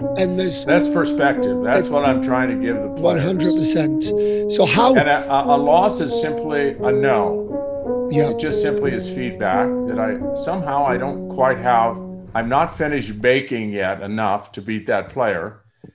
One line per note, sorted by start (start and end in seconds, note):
0.00 0.65 C#4
0.65 1.34 D4
1.35 2.03 B3
2.03 2.70 C4
2.70 3.36 C#4
3.36 4.04 D#4
4.04 4.72 G#3
4.75 5.43 C#4
5.43 6.09 B3
6.09 6.77 A#3
6.78 7.46 G#3
7.50 7.84 C#4
7.85 8.13 B3
8.13 8.47 A#3
8.49 8.83 G#3
8.83 9.51 F#3
9.51 10.19 B3
10.20 10.86 C#4
10.86 12.23 F#3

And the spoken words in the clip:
And there's that's perspective. That's what I'm trying to give the players. One hundred percent. So how? And a, a loss is simply a no. Yeah. It just simply is feedback that I somehow I don't quite have. I'm not finished baking yet enough to beat that player.